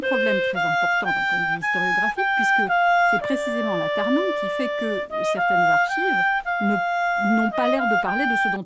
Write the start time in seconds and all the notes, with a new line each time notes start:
0.01 C5
0.54 F5
1.04 G5
1.61 G#5
2.16 G5
2.68 F5
3.20 D5
5.09 D#5
5.36 F5
5.88 G5
6.44 F5
7.51 D#5
7.77 F5
8.05 G5